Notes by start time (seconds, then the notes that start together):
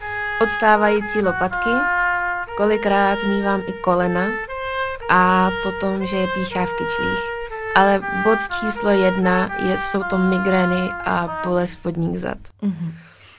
0.00 G#4
0.73 A#4
1.00 G#4
1.22 F#4
1.50 F4
2.47 A#4
3.99 A4
4.47 C5
5.00 A#4
5.99 C5
6.50 A#4
7.50 A4
8.00 G4
8.49 F4
8.74 A#4
9.22 A4
9.48 G4
9.99 F4
11.25 D#4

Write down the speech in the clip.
odstávající lopatky, kolikrát mývám i kolena, a potom, že je píchá v kyčlích. Ale bod číslo jedna je, jsou to migrény a bolest spodních zad. Mm-hmm.